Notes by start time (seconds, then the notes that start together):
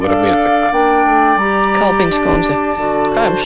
0.00 D4 A4 D5 F5
0.70 A#3 D4 G5
1.05 A3
1.36 G3 G4 A#5
2.08 D4 A5
2.77 D3 F#4
3.13 C5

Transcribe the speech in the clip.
varam ietekmēt. Kalpiņš kundze, kā jums